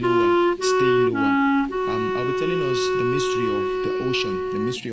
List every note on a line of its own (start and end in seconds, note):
0.01 0.57 F4
0.57 1.11 F#4
1.11 1.67 C#4
1.68 4.76 F#4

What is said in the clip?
lower, stay lower. Um, I'll be telling us the mystery of the ocean, the mystery